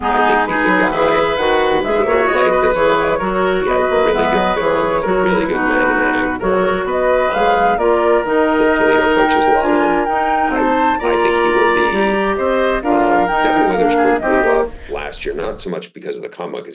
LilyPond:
<<
  \new Staff \with { instrumentName = "flute" } { \time 4/4 \tempo 4 = 131 gis'4 b'4 e''4 fis''4 | e''4 dis''4 cis''2 | dis''4 e''8 dis''8 cis''4. b'8~ | b'2 cis''4 dis''4 |
f''4 d''4 dis''2 | g''4 gis''4 g''4 a''4 | ais''2. dis''4 | f''4 g''4 f''4 dis''4 | }
  \new Staff \with { instrumentName = "oboe" } { \time 4/4 dis'4 gis'4 b'2~ | b'8 cis''4 b'4. ais'4 | b'2. ais'4 | fis'2 ais'4 b'4~ |
b'4 ais'2.~ | ais'2. c''4 | d''2. c''4 | ais'2~ ais'8 gis'8 g'4 | }
  \new Staff \with { instrumentName = "clarinet" } { \time 4/4 b4 dis'4 gis'4 fis'4 | gis'8 fis'4. gis'4 fis'4~ | fis'4 b4 gis'4 fis'8 e'8 | dis'2 fis'2 |
gis'4 f'4 dis'2~ | dis'4 f'4 dis'2 | f'2 g'2 | f'4 dis'4 d'4 dis'8 g'8 | }
  \new Staff \with { instrumentName = "bassoon" } { \time 4/4 gis4. fis8 e4 dis4 | gis8 ais8 b4 e4 fis4 | b8 ais8 gis8 fis8 e4 fis4 | b,2 fis4 b4 |
gis4 ais4 dis2~ | dis4 d'4 dis'4 c'4 | ais2 g4 c'4 | d'4 dis'4 ais4 c'8 ais8 | }
>>